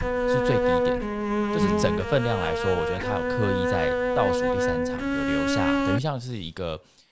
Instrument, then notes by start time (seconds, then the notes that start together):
cello
0.01 B3
1.00 G#3
2.00 A#3
3.02 B3
5.00 C#4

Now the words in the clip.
是最低点，就是整个分量来说，我觉得他有刻意在倒数第三场有留下，等于像是一个